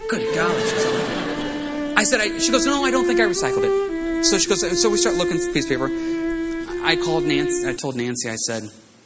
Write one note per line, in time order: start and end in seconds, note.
0.00 1.10 A4
1.10 2.21 D4
2.23 2.79 E4
2.79 3.34 F4
3.34 3.88 G4
3.88 4.44 E4
4.45 5.56 F4
5.56 6.67 E4
6.68 7.77 F4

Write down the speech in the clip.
Good golly. I said, I, She goes, No, I don't think I recycled it. So she goes, So we start looking for piece of paper. I called Nancy, I told Nancy, I said,